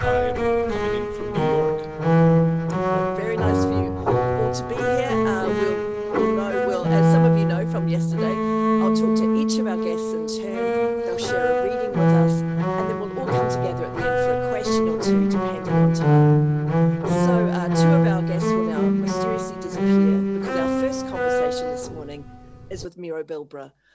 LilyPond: \new Staff \with { instrumentName = "double bass" } { \time 4/4 \tempo 4 = 88 b8 ais8 gis4 dis4 e4 | fis4 fis,4 b,4 b8 a8 | gis4 a8 b8 e2 | a2.~ a8 ais8~ |
ais8 b4 e4 fis4 b,8~ | b,8 b4 a8 g8 fis8 e8 d8~ | d8 e8 f4 e4 a8 g8 | fis4 g4 c'4 b4 | }